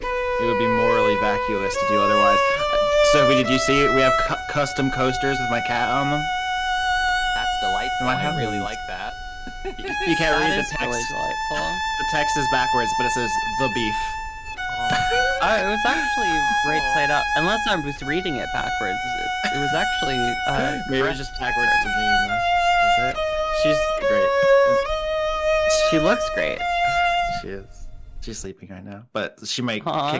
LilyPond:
\new Staff \with { instrumentName = "violin" } { \time 4/4 \tempo 4 = 70 b'2 cis''4 d''4 | e''4 fis''2.~ | fis''2.~ fis''8 gis''8~ | gis''8 a''2.~ a''8~ |
a''4 fis''4 gis''2~ | gis''4 fis''2.~ | fis''4 gis''8 fis''8 f''4 dis''4 | cis''4 dis''2 f''4 | }